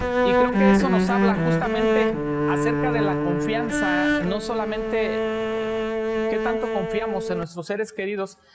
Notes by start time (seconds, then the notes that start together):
0.00 B3
0.53 G3
0.82 F#3
1.08 G3
1.36 E3
1.62 A3
2.13 D3
3.69 D4
4.24 A3